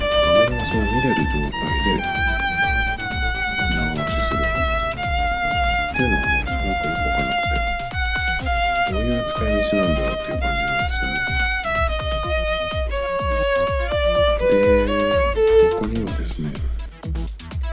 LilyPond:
\new Staff \with { instrumentName = "violin" } { \time 4/4 \tempo 4 = 121 d''4 a''2 ais''4 | g''2 fis''2 | e''2 f''2 | gis''4 f''2. |
fis''4 f''4 dis''2~ | dis''4 f''4 fis''4. e''8 | dis''2 cis''2 | d''4 b'4 cis''4 a'4 | }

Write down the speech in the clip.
画面がその見れる状態で長押しする。っていうのがねなんかよく分かんなくてどういう使い道なんだろうっていう感じなんですよね。で他にはですね、